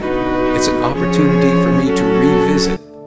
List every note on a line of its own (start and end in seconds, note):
0.00 0.94 B2
0.00 0.92 D#4
0.00 0.92 F#4
0.00 0.93 B4
0.92 1.84 F3
0.92 2.76 C#4
0.92 1.85 G#4
0.92 1.85 C#5
1.84 2.76 F#3
1.84 2.76 F#4
1.84 2.76 A4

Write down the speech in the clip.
it's an opportunity for me to revisit